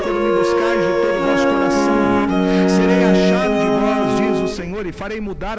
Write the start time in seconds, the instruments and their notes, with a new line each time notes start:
0.00 cello A#3, clarinet F4, horn A#4, violin C#5
1.12 clarinet C#4, horn F4
1.73 cello G#3
2.28 cello F#3, horn A#4, violin D#5
3.40 cello G#3, clarinet C4, horn G#4
3.99 horn F#4